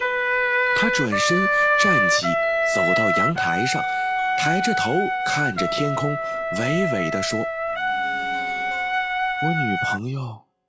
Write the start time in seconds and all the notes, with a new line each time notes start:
0.00 B4
1.11 D5
2.22 E5
3.35 F#5
5.56 E5
7.75 F#5